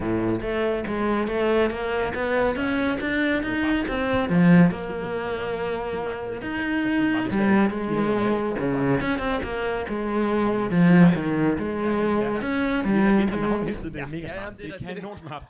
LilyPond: \new Staff \with { instrumentName = "cello" } { \time 4/4 \tempo 4 = 140 a,4 a4 gis4 a4 | ais4 b4 cis'4 d'4 | dis'4 c'4 f4 ais4~ | ais2. dis'4~ |
dis'4 g4 gis2 | cis4 cis'8 c'8 ais4 gis4~ | gis4 f4 dis4 gis4~ | gis4 cis'4 g4 gis4 | }